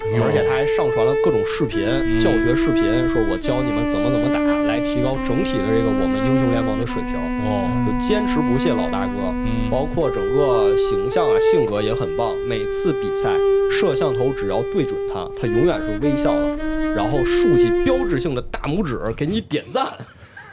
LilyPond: \new Staff \with { instrumentName = "viola" } { \time 4/4 \tempo 4 = 105 a'2. e'4~ | e'2 d'2~ | d'4 c'2. | b1~ |
b4. g'2 a'8~ | a'8 g'2.~ g'8~ | g'2. f'8 dis'8 | d'4 dis'4 f'2 | }